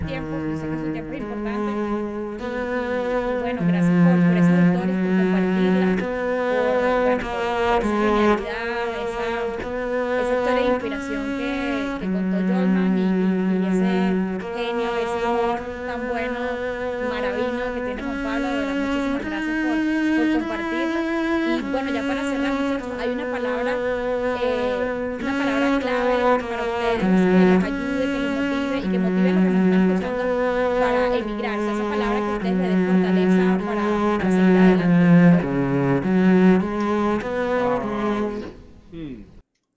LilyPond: \new Staff \with { instrumentName = "cello" } { \time 4/4 \tempo 4 = 50 dis4 gis4 b4 f4 | fis4 b4 ais8 gis8 ais4 | b4 cis'4 fis2 | ais4 b2 cis'4 |
dis'4 e'4 cis'4 b4~ | b4 cis'8 b8 ais8 fis8 cis'4 | fis4 b4 gis4 fis4 | gis8 fis8 f8 cis8 fis8 gis8 b8 gis8 | }